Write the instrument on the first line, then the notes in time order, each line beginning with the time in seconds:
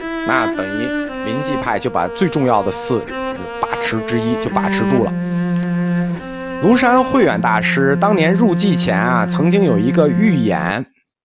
cello
0.00 E4
0.53 D4
1.08 C4
1.67 A#3
3.09 C4
3.35 A#3
3.90 A3
4.50 G3
5.01 F3
6.19 C4
7.28 F3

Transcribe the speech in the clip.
那等于临济派就把最重要的寺把持之一就把持住了。庐山慧远大师当年入寂前啊，曾经有一个预言。